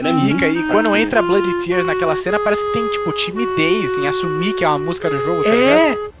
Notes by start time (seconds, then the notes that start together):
0.01 C4
0.28 C#4
0.54 D#4
1.12 F4
1.68 F#4
2.24 G#4
3.32 F#4
4.99 G#4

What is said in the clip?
Ela é Fica, e quando fraquinha. entra Blood Tears naquela cena, parece que tem, tipo, timidez em assumir que é uma música do jogo, tá ligado?